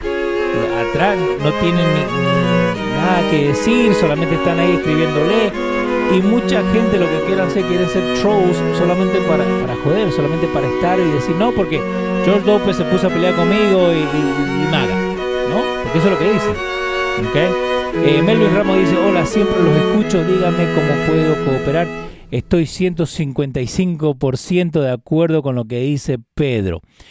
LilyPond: <<
  \new Staff \with { instrumentName = "violin" } { \time 4/4 \tempo 4 = 87 cis''2 dis''4 cis''4 | dis''4 b'4 cis''4 dis''4 | cis''8 b'8 cis''2 dis''4 | cis''2 b'2~ |
b'4 cis''4 dis''4 e''4 | fis''2 dis''4 e''4 | fis''4 dis''4 b'4 cis''4 | dis''4 e''2. | }
  \new Staff \with { instrumentName = "violin" } { \time 4/4 gis'4 ais'4 c''4 cis''8 b'8 | ais'4 gis'4 fis'2 | f'4 fis'2. | gis'4 fis'2.~ |
fis'2. gis'4 | fis'4 ais'4 b'2 | cis''4 b'4 gis'8 fis'8 e'4 | fis'4 gis'2. | }
  \new Staff \with { instrumentName = "viola" } { \time 4/4 f'4. fis'8 gis'2 | dis'2 cis'4 b8 ais8 | b4 ais2 b4~ | b4 ais4 dis'2~ |
dis'4 ais4 b2 | cis'4 fis'2 gis'4 | fis'2 e'8 dis'8 cis'8 b8 | a4 b2. | }
  \new Staff \with { instrumentName = "cello" } { \time 4/4 cis'8 c'8 ais4 gis8 fis8 f4 | g4 gis4 ais4 b4 | gis4 fis4 dis8 cis8 b,4 | e4 fis4 b,2~ |
b,4 fis4 b8 ais8 gis4 | ais4 fis4 b4 ais8 gis8 | ais4 b4 e4 a8 gis8 | fis4 e2. | }
>>